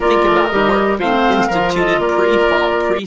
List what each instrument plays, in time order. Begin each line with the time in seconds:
0.00 bassoon A#3, clarinet F4, oboe A#4, flute D5
0.26 bassoon A3
0.46 bassoon G3, clarinet G4, flute D#5
0.99 bassoon A3, clarinet C4, oboe C5, flute F5
1.47 bassoon F3, clarinet F4, oboe A#4
1.75 oboe A4, flute D#5
1.98 bassoon A#3, oboe A#4, flute D5